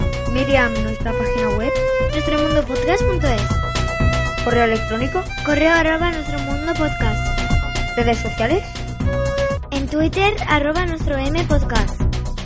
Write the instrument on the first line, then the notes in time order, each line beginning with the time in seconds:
violin
0.00 C#5
1.06 B4
1.60 C5
2.09 D5
2.68 B4
3.20 E5
5.28 G5
5.86 F5
9.05 C#5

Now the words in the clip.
Miriam, nuestra página web, Nuestro mundo podcast.es. correo electrónico, Correo arroba nuestro mundo podcast. redes sociales, En Twitter arroba nuestro M podcast.